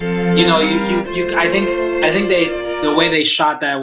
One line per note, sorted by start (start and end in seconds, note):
0.00 0.52 F3
0.00 1.05 C4
0.00 0.53 A4
0.00 1.05 F5
0.52 1.05 G3
0.52 1.04 A#4
1.04 2.10 A3
1.04 3.15 F4
1.04 2.62 C5
1.04 2.08 C5
2.08 3.15 A#3
2.08 3.13 D5
2.63 3.15 A#4